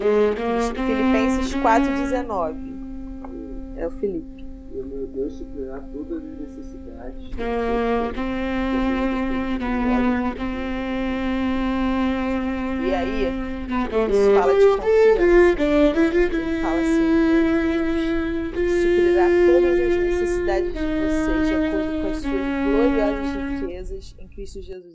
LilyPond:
\new Staff \with { instrumentName = "viola" } { \time 4/4 \tempo 4 = 81 gis8 ais8 c'4 cis'4 c'4~ | c'1~ | c'2 ais4 c'4~ | c'4 b4 c'2~ |
c'2~ c'8 b16 a16 g8 g'8 | a'8 f'8 d'8 e'16 f'16 e'2~ | e'4 f'2. | dis'2 cis'2 | }